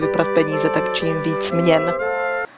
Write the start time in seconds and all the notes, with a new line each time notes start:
0.00 G3 G4 B4 D5
0.49 A4 C5
0.76 F#3
0.98 G3 G4 B4
1.49 C4 C5 E5
1.77 B3
1.98 A3 A4 F5